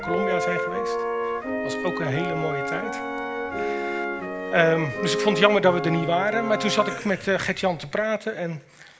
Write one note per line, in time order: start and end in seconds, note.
0.00 1.43 F4
0.00 0.72 C5
0.00 0.70 F5
0.06 0.73 A3
0.72 1.43 A#3
0.72 1.42 A#4
0.72 1.41 C#5
1.41 2.12 C4
1.41 2.13 D#4
1.41 2.82 G#4
1.41 2.10 D#5
2.12 2.79 C#4
2.12 4.93 C#4
2.12 2.83 F5
2.79 3.49 A#3
2.79 3.51 A#4
2.79 3.51 F#5
3.51 4.18 G#3
3.51 4.21 F4
3.51 4.21 F5
4.18 4.88 F#3
4.18 4.91 A#4
4.18 5.61 D#5
4.91 5.62 G#3
4.91 5.59 C4
4.91 7.00 G#4
5.59 7.02 C#3
5.59 6.29 C#4
5.59 7.03 F5
6.30 7.00 C4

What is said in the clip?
Colombia zijn geweest. Was ook een hele mooie tijd. Um, dus ik vond het jammer dat we er niet waren. Maar toen zat ik met uh, Gert-Jan te praten en